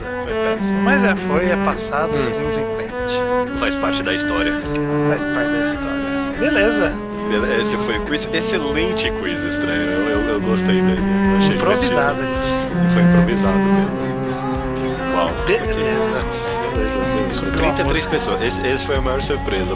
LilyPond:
\new Staff \with { instrumentName = "cello" } { \time 4/4 \tempo 4 = 104 b8 a8 g4 fis8 g8 a4~ | a4 b4 cis'4 d'4 | d4 d'4 cis'4 d'4 | gis2 a2 |
d'2 fis4 g4 | b4 c'4 f4 g4 | c2 c'8 ais8 a4 | ais4 c'4 cis'4 ais4 | }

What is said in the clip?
é, foi péssimo. Mas é, foi, é passado, Hum. seguimos em frente. Faz parte da história. Faz parte da história. Beleza. Bele- Esse foi o quiz. Excelente quiz, estranho. Eu, eu, eu gostei dele. Eu achei Improvisado divertido. aqui. E foi improvisado mesmo. Uau. Beleza. Beleza, beleza. A 33 música. pessoas. Esse, esse foi a maior surpresa